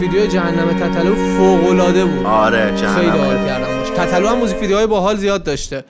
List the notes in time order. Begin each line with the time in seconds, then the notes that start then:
0.00 F#3 C#4 A#4
2.34 G3 D#5
3.52 A3 C4 C5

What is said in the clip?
ویدیو جهنم تتلو فوق بود. آره جهنم خیلی حال کردم باش. تتلو هم موزیک ویدیوهای باحال زیاد داشته.